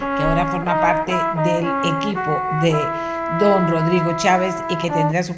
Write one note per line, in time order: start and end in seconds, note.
0.00 0.66 C#4
0.66 1.07 D#4
1.09 1.36 E4
1.36 1.61 D#4
1.61 2.14 C#4
2.14 2.69 F#4
2.71 4.87 E4
4.87 5.12 D4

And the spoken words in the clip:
que ahora forma parte del equipo de don Rodrigo Chávez y que tendrá a su